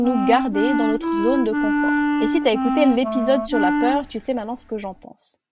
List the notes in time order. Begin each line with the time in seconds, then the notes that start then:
0.00 C4
0.50 D4
0.99 E4
1.48 D4
2.49 C4
3.00 A3
3.48 D4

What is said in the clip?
nous garder dans notre zone de confort. Et si tu as écouté l'épisode sur la peur, tu sais maintenant ce que j'en pense.